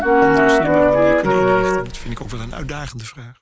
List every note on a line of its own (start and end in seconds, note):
0.00 0.63 A#3
0.00 0.62 C#4
0.00 0.91 F#4
0.00 0.31 F#5
0.34 0.63 E5
0.62 1.22 B3
0.62 0.93 D4
0.62 1.24 D5
0.93 1.22 E4
0.93 1.24 G#4
1.22 1.83 F#3
1.22 1.83 F#4
1.22 1.84 A#4
1.22 1.85 C#5